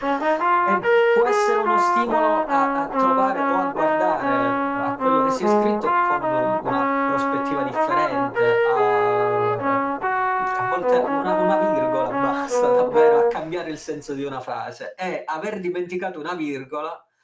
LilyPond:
\new Staff \with { instrumentName = "trombone" } { \time 4/4 \tempo 4 = 144 cis'8 dis'8 f'4 ais'4 gis'4 | f'4 dis'4 cis'4 c'4 | cis'4 dis'4 cis'2 | c'4 gis4 f'4 dis'4 |
cis'2~ cis'8 dis'8 f'8 cis'8 | ais'4 gis'2 cis'4 | fis'2 b8 cis'8 dis'4~ | dis'4 cis'4 b4 ais4 | }